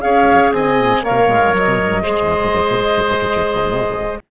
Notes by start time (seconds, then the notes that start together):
0.00 C#4 G#4 C#5 F5
0.52 C4 D#5 G#5
1.01 A#3 A#4 C#5 F5
1.27 G#3
1.52 F#3 D#5
2.02 G#3 G#4 C5